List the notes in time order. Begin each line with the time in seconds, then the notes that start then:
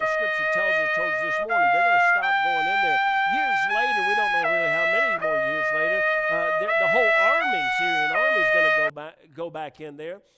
0.00 D#5
1.48 F5
2.22 G5
3.69 G#5
4.43 E5
5.21 D#5
6.67 E5
7.40 F#5
8.14 D#5